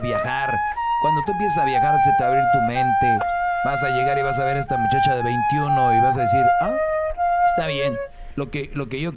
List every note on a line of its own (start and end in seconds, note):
0.00 0.24 D#5
0.24 0.73 G#5
0.75 1.25 A#5
1.25 1.73 G#5
1.73 2.20 G5
2.20 2.69 F5
2.74 3.18 G5
3.18 4.65 F5
4.67 5.16 G5
5.17 5.66 G#5
5.66 6.16 G5
6.16 6.63 F5
6.63 7.13 D#5
7.16 7.63 F5
7.63 8.12 C#5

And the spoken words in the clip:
viajar. Cuando tú empiezas a viajar, se te va a abrir tu mente. Vas a llegar y vas a ver a esta muchacha de 21 y vas a decir, ah, está bien. Lo que, lo que yo